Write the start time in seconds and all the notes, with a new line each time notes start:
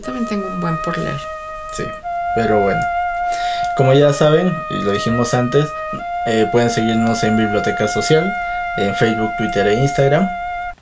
0.02 D#5
2.02 F5
4.00 D#5
5.97 F5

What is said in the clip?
también tengo un buen por leer. Sí, pero bueno. Como ya saben, y lo dijimos antes, eh, pueden seguirnos en Biblioteca Social, en Facebook, Twitter e Instagram.